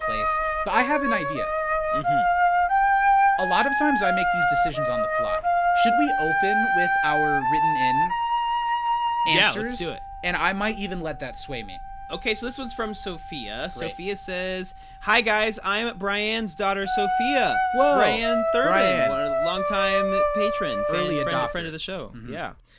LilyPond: \new Staff \with { instrumentName = "flute" } { \time 4/4 \tempo 4 = 89 dis''4 cis''4 dis''4 f''4 | g''4 gis''4 f''4 dis''4 | f''4 g''2 a''4 | ais''2 g''2~ |
g''1~ | g''1~ | g''4 fis''2 e''4~ | e''4 d''2. | }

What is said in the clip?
place. But I have an idea. Mm-hmm. A lot of times I make these decisions on the fly. Should we open with our written in answers? Yeah, let's do it. And I might even let that sway me. Okay, so this one's from Sophia. Sophia says, "Hi guys, I'm Brian's daughter, Sophia. Whoa, Brian Thurman, Brian. one the longtime patron, fan, Early friend, adopter. friend of the show. Yeah.